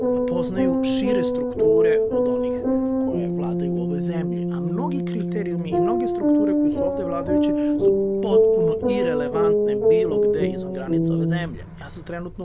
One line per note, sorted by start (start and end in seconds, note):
0.00 0.52 B3
0.56 1.04 C4
1.04 1.55 B3
1.58 2.09 A3
2.10 2.62 B3
2.63 3.12 C4
3.12 5.70 F3
5.72 6.20 F4
6.20 6.72 D4
6.74 7.26 C#4
7.26 7.78 D4
7.79 8.29 G3
8.29 8.81 A3
8.82 9.32 B3
9.32 9.81 G#3
9.81 10.07 A3
10.09 10.35 G#3
10.38 10.87 F#3
10.87 11.39 E3